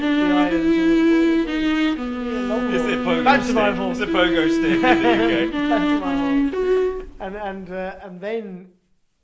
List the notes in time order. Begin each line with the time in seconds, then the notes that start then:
0.00 D4
0.49 E4
1.47 D#4
1.96 B3
4.07 E4
5.52 D4
6.01 C#4
6.52 F#4